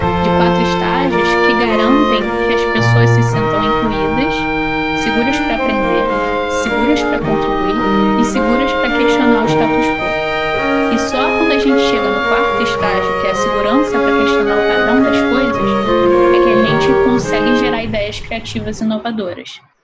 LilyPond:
<<
  \new Staff \with { instrumentName = "oboe" } { \time 4/4 \tempo 4 = 108 c''2 d''4 dis''4 | d''2 dis''4 g''4~ | g''2. f''4~ | f''4 dis''2 f''4~ |
f''4 g''2. | gis''4 f''2 dis''4~ | dis''4 f''4 fis''4 f''4 | dis''4 cis''2 c''4 | }
  \new Staff \with { instrumentName = "saxophone" } { \time 4/4 a'2 ais'4 c''4 | ais'1~ | ais'2 c''2 | ais'8 gis'8 g'4 ais'4 c''4 |
ais'2 dis''2~ | dis''4 cis''2. | c''4 cis''4 dis''4. cis''8~ | cis''8 c''4. ais'4 gis'4 | }
  \new Staff \with { instrumentName = "viola" } { \time 4/4 f'1~ | f'2 dis'2~ | dis'1 | d'4 dis'2. |
d'4 dis'4 ais'2 | gis'2 ais'2 | gis'1 | ais'8 f'4. g'4 dis'4 | }
  \new Staff \with { instrumentName = "double bass" } { \time 4/4 f2 ais4 a4 | ais4 ais,4 dis2~ | dis4 dis'8 d'8 c'8 ais8 gis4 | ais4 dis4 g4 gis4 |
ais4 dis4 dis'4 cis'4 | c'4 cis'8 c'8 ais8 gis8 fis4 | gis4 cis'4. c'8 cis'4 | g8 a8 ais4 dis4 gis4 | }
>>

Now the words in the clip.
de quatro estágios que garantem que as pessoas se sintam incluídas, seguras para aprender, seguras para contribuir e seguras para questionar o status quo. E só quando a gente chega no quarto estágio, que é a segurança para questionar o padrão das coisas, é que a gente consegue gerar ideias criativas e inovadoras.